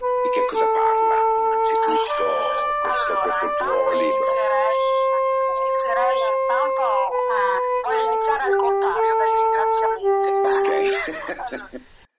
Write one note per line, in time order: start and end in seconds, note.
0.00 0.51 B4
0.51 2.07 A4
2.07 3.65 D5
3.66 7.08 C5
7.08 7.85 B4
7.85 8.37 A4
8.41 8.92 G4
8.92 9.98 A4
9.98 11.04 G4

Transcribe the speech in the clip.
di che cosa parla, innanzitutto, questo, allora, questo tuo libro. inizierei, inizierei intanto, eh, voglio iniziare al contrario, dai ringraziamenti. Ok. Allora,